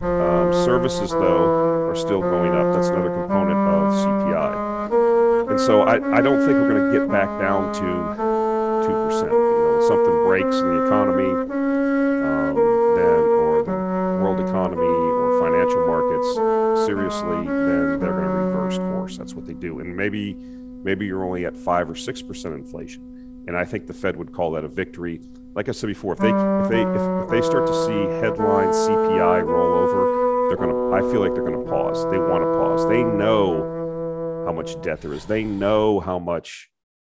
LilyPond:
\new Staff \with { instrumentName = "bassoon" } { \time 4/4 \tempo 4 = 55 f4 e4 f4 g4 | gis8 ais8 c'8 cis'4 gis4 a8~ | a8 ais4 c'4 cis'4 ais8~ | ais8 fis4 b4. a8 gis8 |
cis'8 fis4 b2~ b8~ | b1 | g8 fis8 e4 a4 b4 | b,4 e2. | }